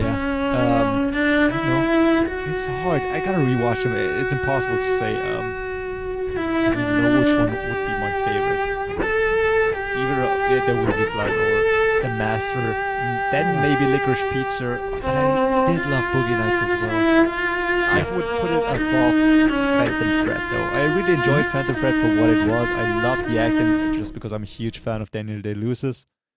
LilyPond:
\new Staff \with { instrumentName = "cello" } { \time 4/4 \tempo 4 = 80 cis'4. d'8 e'4 fis'4~ | fis'1~ | fis'8 e'8 d'4 g'2 | a'4 g'4. a'16 ais'16 a'4 |
g'1 | c'4 f'4. e'8 f'4 | ais4 dis'4 cis'8 dis'8 f'4~ | f'4 dis'4 f'4 dis'4 | }